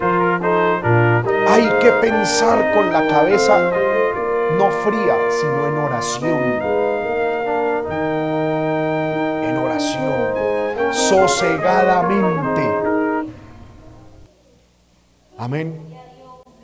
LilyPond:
<<
  \new Staff \with { instrumentName = "trumpet" } { \time 4/4 \tempo 4 = 145 c''8 ais'8 c''4 ais'4 dis''4 | f''4 g''4 dis''4 g''4 | f''4 dis''4 d''2~ | d''2. dis''4 |
f''2. g''4~ | g''1~ | g''4 gis''4 g''4 f''4 | dis''4 cis''4 c''4 ais'4 | }
  \new Staff \with { instrumentName = "horn" } { \time 4/4 ais'4 a'4 f'4 ais'4 | c''4 ais'4. gis'8 ais'4 | c''2 ais'2~ | ais'2. fis'4 |
b'4 ais'2.~ | ais'1 | c''2 ais'4 gis'8 ais'8 | c''4 ais'4 gis'2 | }
  \new Staff \with { instrumentName = "trombone" } { \time 4/4 f'4 dis'4 d'4 dis'4~ | dis'4 d'4 dis'4. d'8 | c'4 f'2.~ | f'2. dis'4~ |
dis'2 d'4 dis'4~ | dis'1~ | dis'2 cis'8 dis'8 f'8 g'8 | gis'8 fis'8 f'8 dis'16 cis'16 dis'2 | }
  \new Staff \with { instrumentName = "tuba" } { \time 4/4 f2 ais,4 g4 | gis4 ais4 c'8 d'8 dis'4 | a8 f8 g8 a8 ais2~ | ais2. b4 |
gis4 ais2 dis4~ | dis2 dis'4. d'8 | c'8 ais8 gis4 ais8 c'8 cis'4 | gis4 ais4 c'8 cis'8 dis'4 | }
>>